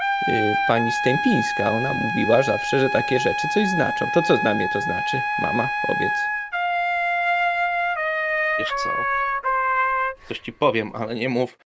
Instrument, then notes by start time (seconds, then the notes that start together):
trumpet
0.00 G5
0.74 G#5
6.52 F5
7.96 D#5
8.69 C#5
9.44 C5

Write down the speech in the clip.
y, pani Stępińska, ona mówiła zawsze, że takie rzeczy coś znaczą. To co znamie to znaczy? Mama, powiedz. Wiesz co? Coś ci powiem, ale nie mów,